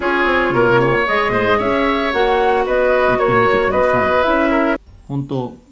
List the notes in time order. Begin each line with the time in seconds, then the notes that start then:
0.00 C#4 F4 G#4 C#5
0.24 C4
0.53 A#3 A#4
0.80 C#5
1.06 G#3 G#4 D#5
1.32 C5
1.58 C#4 C#5 E5
2.12 A#3 F#4 F#5
2.65 B3 B4 D#5
3.18 A#3 C#5
3.70 B3 B4 D#5
4.23 C#4 E4 E5
4.51 A#4